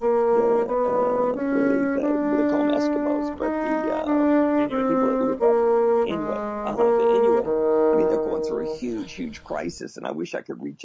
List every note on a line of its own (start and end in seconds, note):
0.00 0.66 A#3
0.66 1.34 B3
1.34 2.00 C#4
2.00 3.35 D4
3.40 4.04 D#4
4.04 4.69 D4
4.69 5.37 C4
5.39 6.07 A#3
6.08 6.75 G#3
6.75 7.42 A#3
7.43 8.78 D#3